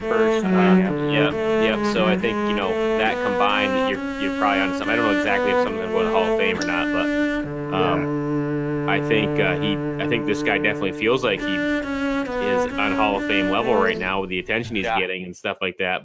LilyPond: \new Staff \with { instrumentName = "cello" } { \time 4/4 \tempo 4 = 137 a4 fis4 d4 a4 | gis8 fis8 gis4 a4 b4 | c'4 cis'2 d'4 | b4 a2 d'4~ |
d'4 d2.~ | d1~ | d2 d'4 cis'4 | b4 cis'4 d'4 a4 | }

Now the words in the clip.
First uh, win, yep. Yep. Yep. So I think you know that combined, you're you're probably onto something. I don't know exactly if someone's gonna go in the Hall of Fame or not, but um, yeah. I think uh, he, I think this guy definitely feels like he is on Hall of Fame level right now with the attention he's yeah. getting and stuff like that.